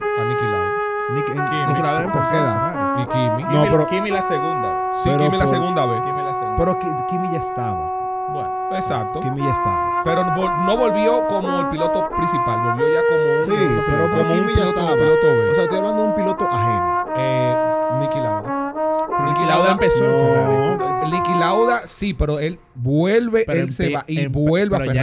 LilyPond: \new Staff \with { instrumentName = "trombone" } { \time 4/4 \tempo 4 = 88 gis'2 fis'4 e'4 | cis'8 dis'8 e'4 fis'2~ | fis'1~ | fis'4.~ fis'16 f'4 fis'8 f'8 dis'16~ |
dis'8. cis'8 dis'8 f'4 ais'4 gis'16~ | gis'4.~ gis'16 ais'4~ ais'16 dis'4 | f'4 dis'2 cis'8 dis'8 | f'4 ais'4 gis'8 fis'8 f'4 | }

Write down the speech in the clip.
A Nicky Lauda. Nick, en, Kimi. con, qué edad? Ferrari. Y Kimi. No, Kimi, pero- Kimi la segunda vez. Sí, pero Kimi la segunda vez. Kimi la segunda. Pero Ki- Kimi ya estaba. bueno, Exacto. Kimi ya estaba. Pero no, vol- no volvió como el piloto principal, volvió ya como un Sí, pero, piloto. pero como un Kimi ya piloto, estaba. piloto B. O sea, estoy hablando de un piloto ajeno. eh, Nicky Lauda. Pero Niki Niki Lauda Lauda- empezó No. en Ferrari. Nicky Lauda, sí, pero él vuelve, Pero él se va y vuelve a pero ya